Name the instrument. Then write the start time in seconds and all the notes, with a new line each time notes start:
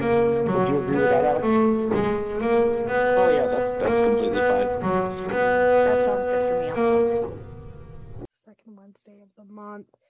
double bass
0.00 A#3
0.46 F#3
0.94 B3
1.42 A3
1.94 G#3
2.41 A#3
2.87 B3
3.87 A#3
4.33 B3
4.81 F#3
5.30 B3
6.75 A#3